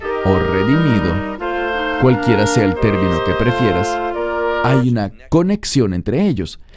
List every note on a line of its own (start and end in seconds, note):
0.00 0.71 D#3
0.00 0.69 G4
0.00 1.38 A#4
0.00 1.37 D#5
0.69 1.38 G3
0.69 1.37 D#4
1.37 2.07 A3
1.37 1.72 F4
1.37 2.05 C5
1.37 2.76 F5
1.72 2.07 D#4
2.05 3.44 A#3
2.05 2.76 D4
2.05 2.74 A#4
2.75 3.45 G4
2.75 4.13 C5
2.75 3.45 D#5
3.44 4.13 A3
3.44 4.82 F4
3.44 4.13 F5
4.13 4.84 A#3
4.13 4.83 A#4
4.13 4.82 D5